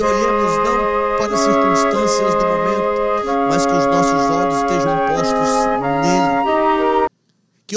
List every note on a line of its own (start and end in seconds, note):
0.00 1.28 G#3
0.00 6.43 G#4
0.00 1.30 C5
0.00 1.28 D#5
1.28 1.93 C#4
1.28 1.92 C#5
1.28 1.95 E5
1.92 3.22 G#3
1.92 3.21 C5
1.92 3.25 D#5
3.22 5.15 C#4
3.22 5.14 C#5
3.22 4.85 F5
4.85 5.17 G5
5.14 5.79 C4
5.14 5.78 D#5
5.14 5.81 G#5
5.79 6.44 C#4
5.79 6.45 F5
5.79 7.07 A#5
6.43 7.07 D#4
6.43 7.07 G4
6.43 6.76 D#5
6.76 7.07 A#4